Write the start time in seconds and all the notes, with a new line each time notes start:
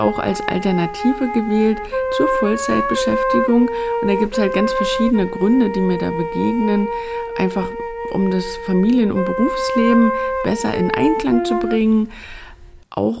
0.00 G#4
1.91 C5
2.44 C#5
2.95 C5
3.47 A#4
4.32 C5
5.13 A#4
9.14 C5
10.46 A#4
10.71 A4
11.27 F4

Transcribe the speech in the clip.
auch als Alternative gewählt zur Vollzeitbeschäftigung. Und da gibt es halt ganz verschiedene Gründe, die mir da begegnen. Einfach um das Familien- und Berufsleben besser in Einklang zu bringen, auch